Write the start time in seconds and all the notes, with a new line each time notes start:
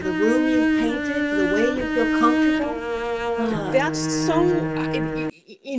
0.01 D#4
0.88 D4
1.80 D#4
2.62 A#3
3.53 D#3